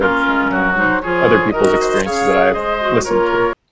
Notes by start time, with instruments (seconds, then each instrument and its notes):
0.00 bassoon A#3, clarinet C#4, oboe F4, flute A#4
0.27 bassoon G#3
0.49 bassoon F#3, oboe F#4
0.75 clarinet D#4, flute C5
1.01 bassoon F3, clarinet F4, oboe G#4, flute C#5
1.50 bassoon D#3, clarinet F#4, oboe A#4, flute D#5
1.80 oboe C5
2.03 bassoon C#3, clarinet G#4, oboe C#5, flute F5
2.53 bassoon G#3, oboe C5, flute D#5
2.80 clarinet F#4
3.03 bassoon A#3, clarinet F4, oboe A#4, flute C#5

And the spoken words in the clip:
of um, other people's experiences that I've listened to